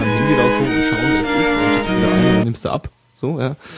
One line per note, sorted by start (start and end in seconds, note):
0.00 0.64 G#3
0.00 1.24 D#4
0.00 0.62 B4
0.00 0.61 G#5
0.65 1.23 D#4
0.65 2.43 A#4
0.65 1.23 F#5
1.23 1.54 A#3
1.23 1.82 D4
1.23 1.84 F5
1.54 1.84 G#3
1.82 2.43 F#3
1.82 2.43 D#4
1.82 2.43 D#5